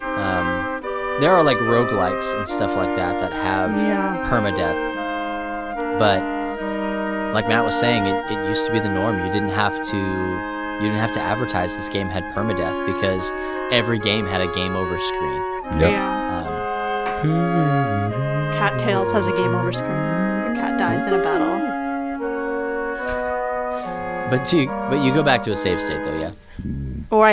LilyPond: <<
  \new Staff \with { instrumentName = "flute" } { \time 4/4 \tempo 4 = 73 c''4 d''4 dis''4 f''4 | g''2 f''2 | dis''4 f''4 g''2 | gis''1~ |
gis''2 ais''4 gis''4 | fis''4 f''4 dis''4 cis''4 | dis''4 f''2 cis''4 | dis''4 cis''2 b'4 | }
  \new Staff \with { instrumentName = "oboe" } { \time 4/4 g'4 d''4. c''8 ais'4~ | ais'4 c''2 ais'4~ | ais'1 | c''2. cis''4~ |
cis''8 c''8 cis''2 dis''4 | c''4 cis''4 c''4 ais'4 | gis'2. fis'4~ | fis'4 gis'4 ais'4 gis'4 | }
  \new Staff \with { instrumentName = "clarinet" } { \time 4/4 dis'4 g'2 f'4 | dis'2. d'4 | dis'4 d'4 dis'2~ | dis'2. f'4 |
fis'4 gis'4 fis'4 dis'4 | gis'2. f'4 | dis'4 cis'2. | b2 ais4 dis'4 | }
  \new Staff \with { instrumentName = "bassoon" } { \time 4/4 c'4 b4 c'4 d'4 | dis'8 d'8 c'8 ais8 gis4 ais8 gis8 | g4 ais4 dis2 | gis2. cis'4 |
dis'4 f'4 fis'4 c'4 | gis4 cis'4 gis4 ais4 | c'4 cis'2 ais4 | b4 f4 g4 gis4 | }
>>